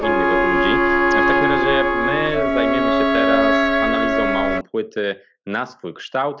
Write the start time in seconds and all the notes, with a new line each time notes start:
0.00 C#3 F4 G#4 C#5
2.30 C#4 G#4 C#5 E5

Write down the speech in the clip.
innych ludzi. W takim razie my zajmiemy się teraz analizą małą płyty na swój kształt.